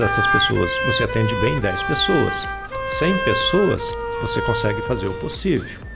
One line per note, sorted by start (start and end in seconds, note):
0.00 0.53 G4
0.55 1.07 C5
1.07 1.61 B4
1.61 2.68 G4
2.70 3.77 C5
3.77 5.37 A#4